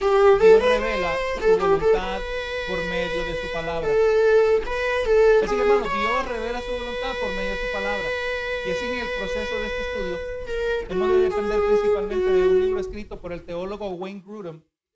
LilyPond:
\new Staff \with { instrumentName = "viola" } { \time 4/4 \tempo 4 = 149 g'4 a'8 b'8 c''4. a'8 | g'8 a'8 b'2.~ | b'4. a'2 b'8~ | b'8 a'4 gis'4 cis''4 b'8~ |
b'1~ | b'1~ | b'2 ais'4 fis'4 | gis'2 fis'2 | }